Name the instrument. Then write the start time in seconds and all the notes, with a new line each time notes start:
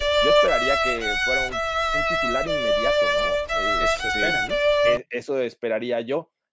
violin
0.00 D5
0.47 E5
1.01 F#5
1.51 E5
2.46 D5
3.48 E5
3.99 F#5
4.49 D5